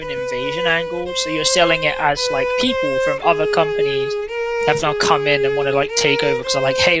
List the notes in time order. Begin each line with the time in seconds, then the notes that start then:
0.00 B4
1.05 C5
2.15 B4
2.66 C5
3.21 G#4
4.28 A#4
4.84 G#4
5.88 A#4
6.43 C5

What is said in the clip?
an invasion angle, so you're selling it as like people from other companies have now come in and want to like take over because they're like, hey,